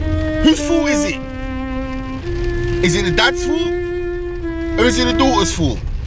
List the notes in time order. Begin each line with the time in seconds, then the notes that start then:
0.00 D#4
0.57 D4
1.10 C4
2.22 F4
4.41 E4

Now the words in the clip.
whose fault is it? Is it the dad's fault? Or is it the daughter's fault?